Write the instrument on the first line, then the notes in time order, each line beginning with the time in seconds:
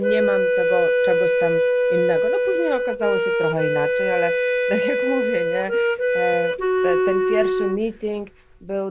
clarinet
0.00 B4
2.98 A#4
3.56 B4
5.68 A#4
5.98 B4
6.58 F#4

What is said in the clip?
nie mam tego czegoś tam innego. No później okazało się trochę inaczej, ale tak jak mówię, nie, e, te, ten pierwszy meeting był